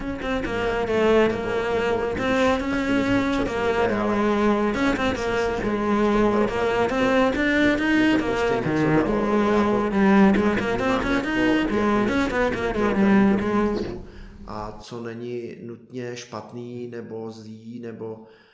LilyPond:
\new Staff \with { instrumentName = "cello" } { \time 4/4 \tempo 4 = 139 cis'8 c'8 ais4 a4 ais4~ | ais4 c'4 cis'2 | ais4 gis2 cis'8 c'8 | ais4 gis2 ais4 |
c'4 d'4 dis'4 ais4 | dis4 gis2 g4 | gis8 ais8 c'8 cis'8 dis'4 gis4 | cis'8 b8 ais8 gis8 g4 gis4 | }